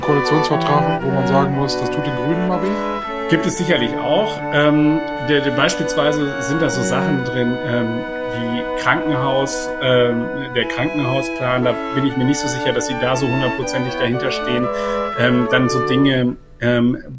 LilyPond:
<<
  \new Staff \with { instrumentName = "oboe" } { \time 4/4 \tempo 4 = 119 d''4 cis''8 b'8 ais'4 b'4~ | b'4 e''2 fis''4~ | fis''1~ | fis''1~ |
fis''1~ | fis''4 gis''2 e''4 | fis''4. g''8 a''4 g''4 | fis''4 e''4.~ e''16 d''4~ d''16 | }
  \new Staff \with { instrumentName = "flute" } { \time 4/4 b'8 a'8 g'4 fis'2~ | fis'4 b'4 a'2~ | a'2.~ a'16 b'8.~ | b'16 cis''4 ais'4 b'4.~ b'16~ |
b'1~ | b'2. a'4~ | a'2. b'8 cis''8 | d''2 cis''4 a'4 | }
  \new Staff \with { instrumentName = "horn" } { \time 4/4 fis'4 e'8 d'8 cis'4 d'4~ | d'2 cis'4 d'4~ | d'1~ | d'16 cis'2 dis'4.~ dis'16~ |
dis'1~ | dis'4 e'2. | d'2 e'4 d'8 e'8 | fis'8 d'8 b'4 a'4 fis'4 | }
  \new Staff \with { instrumentName = "cello" } { \time 4/4 b4 e4 fis4 b,4 | b8 a8 gis4 a4 d4~ | d2~ d16 d'4 b8.~ | b16 ais4 fis4 b4.~ b16~ |
b1~ | b4 e'2 cis'4 | d'2 cis'4 b4 | a4 gis4 a4 d4 | }
>>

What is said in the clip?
Koalitionsvertrag, wo man sagen muss, das tut den Grünen mal weh? Gibt es sicherlich auch. Ähm, der, der, beispielsweise sind da so Sachen drin ähm, wie Krankenhaus, ähm, der Krankenhausplan. Da bin ich mir nicht so sicher, dass sie da so hundertprozentig dahinter stehen. Ähm, dann so Dinge ähm,